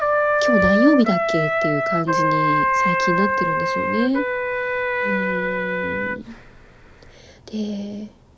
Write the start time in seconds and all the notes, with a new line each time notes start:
0.00 D5
1.05 E5
2.06 C5
4.13 B4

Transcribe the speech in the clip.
今日何曜日だっけっていう感じに最近なってるんですよね。うーん。で